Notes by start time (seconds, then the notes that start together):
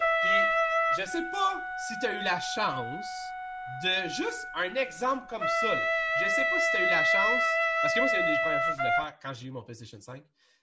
0.00 E5
1.01 F#5
5.40 E5
8.77 F5